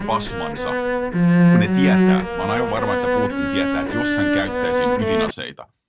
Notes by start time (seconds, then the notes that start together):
0.00 G#3
0.28 A#3
0.56 B3
1.13 F3
1.64 F#3
2.20 A#3
2.78 B3
3.30 C#4
3.91 D4
4.46 B3
5.00 A3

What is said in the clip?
pasmansa, kun ne tietää, mä oon aivan varma, että Putin tietää, että jos hän käyttäisi ydinaseita,